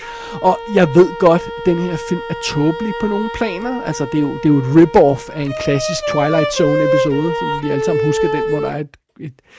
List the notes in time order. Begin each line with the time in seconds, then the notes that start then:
0.00 A#4
5.47 D#5
6.01 D5
6.55 C5
7.10 A#4
7.62 A4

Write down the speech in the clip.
Og jeg ved godt, at den her film er tåbelig på nogle planer. Altså, det er jo, det er jo et rip-off af en klassisk Twilight Zone-episode, som vi alle sammen husker den, hvor der er et et,